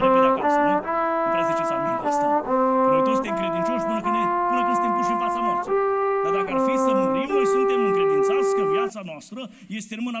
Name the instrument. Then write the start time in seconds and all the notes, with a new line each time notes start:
trombone
0.00 C4
0.42 D4
0.83 E4
2.03 D4
2.45 C4
3.25 E4
4.03 F4
5.67 G4
6.48 C4
7.29 G4